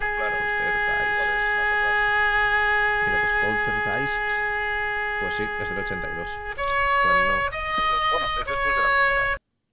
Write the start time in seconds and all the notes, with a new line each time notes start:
0.00 G#4
6.57 C#5
7.51 D#5
8.45 C#5